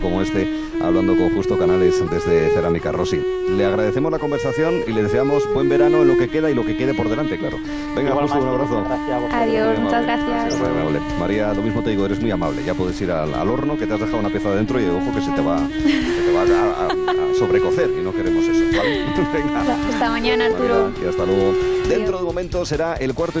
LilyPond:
\new Staff \with { instrumentName = "viola" } { \time 4/4 \tempo 4 = 86 dis'4 e'4 fis'4 gis'4 | fis'2 ais'4 gis'4 | f'4 dis'2 d'4~ | d'1~ |
d'2. dis'4~ | dis'4 cis'4. dis'8 f'4 | fis'2 e'4 d'4~ | d'4 a'8 g'8 fis'2 | }